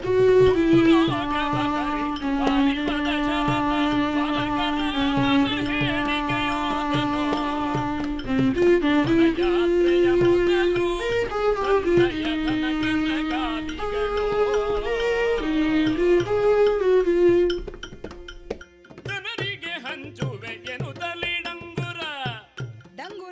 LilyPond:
\new Staff \with { instrumentName = "viola" } { \time 4/4 \tempo 4 = 109 fis'4 e'4 d'2 | cis'4 d'2.~ | d'4 cis'4 d'2~ | d'2. c'8 f'8 |
d'8 e'8 f'2. | ais'8 gis'8 g'8 f'8 dis'2~ | dis'4 gis'2 ais'4 | dis'4 f'8 gis'4 fis'8 f'4 | }